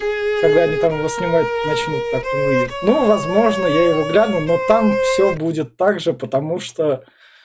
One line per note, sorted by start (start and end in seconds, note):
0.00 0.89 G#4
0.90 2.23 A#4
2.23 2.67 C5
2.69 4.47 C#5
4.47 5.36 C5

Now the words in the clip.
когда они там его снимать начнут, так он выйдет. Ну, возможно, я его гляну, но там все будет так же, потому что